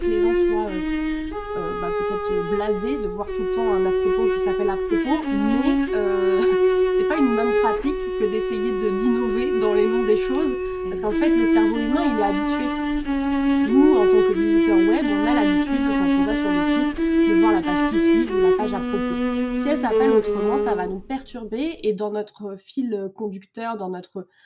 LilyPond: \new Staff \with { instrumentName = "viola" } { \time 4/4 \tempo 4 = 92 f'4 dis'4 gis'2~ | gis'4 fis'2~ fis'8 e'16 dis'16 | cis'4 fis'2 gis'4 | fis'1~ |
fis'4 e'4 d'2 | cis'4 fis'4 e'4 d'4 | cis'4 d'4 e'4 d'8 e'8 | fis'8 b2 a8 gis4 | }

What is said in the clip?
que les gens soient bah, peut-être blasés de voir tout le temps un à propos qui s'appelle à propos, mais c'est pas une bonne pratique que d'essayer de d'innover dans les noms des choses, parce qu'en fait le cerveau humain il est habitué nous, en tant que visiteurs web, on a l'habitude, quand on va sur des sites, de voir la page qui suis-je ou la page à propos. Si elle s'appelle autrement, ça va nous perturber et dans notre fil conducteur, dans notre